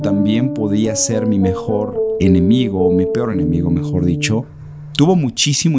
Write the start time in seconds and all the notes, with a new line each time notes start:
0.00 D4
0.84 C#4
1.10 B3
1.41 A#3
1.66 B3
1.92 A3
2.20 G3
2.76 A3
3.30 D3